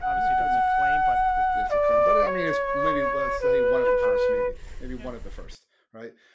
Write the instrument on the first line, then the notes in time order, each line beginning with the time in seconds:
flute
0.00 F#5
1.70 D5
2.26 C#5
3.40 B4